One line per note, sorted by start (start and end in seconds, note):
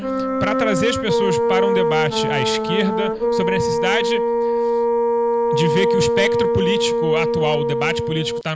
0.00 1.05 C4
1.06 2.09 A#3
2.09 3.14 A3
3.18 8.41 A#3